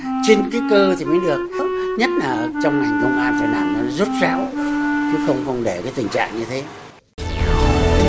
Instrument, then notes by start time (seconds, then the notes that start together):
clarinet
0.00 C4
0.49 C#4
1.02 F4
1.49 F#4
2.00 F4
2.25 D#4
2.51 D4
4.00 C4
4.50 D4